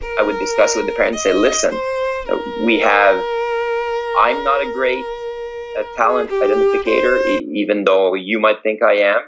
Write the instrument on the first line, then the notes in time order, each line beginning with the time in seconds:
violin
0.01 A#4
1.12 D#5
1.70 C5
2.25 A#4
6.00 G#4
6.29 G4
6.85 C5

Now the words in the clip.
I would discuss it with the parents and say, listen, we have I'm not a great uh, talent identificator, e- even though you might think I am.